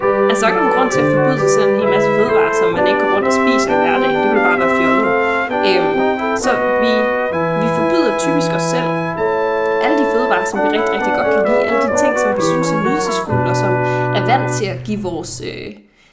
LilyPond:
<<
  \new Staff \with { instrumentName = "trumpet" } { \time 4/4 \tempo 4 = 131 d''1 | e''4 c''4 d''4 e''4 | g''4. f''8 e''4 f''4 | g''2 dis''2 |
gis''1 | a''2. fis''4~ | fis''4 e''4 d''4 cis''4~ | cis''4 b'2. | }
  \new Staff \with { instrumentName = "horn" } { \time 4/4 b'4 a'8 b'8 c''4 b'4~ | b'4 a'4 g'2~ | g'2. a'4 | g'4. a'8 b'2~ |
b'1 | cis''2. a'4 | d''4. cis''4 b'4. | ais'4 fis'2. | }
  \new Staff \with { instrumentName = "trombone" } { \time 4/4 g'4 a'4 g'8 fis'8 g'4 | e'2 d'4 c'4 | d'8 c'8 d'4 c'2 | d'4 dis'8 e'8 fis'2 |
e'1~ | e'2. d'8 e'8 | d'8 cis'8 b8 cis'8 d'8 fis'8 g'8 cis'8 | fis'8 e'8 d'2. | }
  \new Staff \with { instrumentName = "tuba" } { \time 4/4 g4 fis4 d4 g4 | gis4 a4 b4 c'4 | b2 c'4 a4 | b4 c'4 b2 |
e4 e'4 e2 | a2. d'8 cis'8 | b8 a8 gis8 ais8 b4 e4 | fis4 b,2. | }
>>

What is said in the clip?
Altså, der er ikke nogen grund til at forbyde sig selv en hel masse fødevarer, som man ikke går rundt og spiser i hverdagen. Det vil bare være fjollet. Øhm, så vi vi forbyder typisk os selv alle de fødevarer, som vi rigtig, rigtig godt kan lide, alle de ting, som vi synes er nydelsesfulde, og som er vant til at give vores, øh,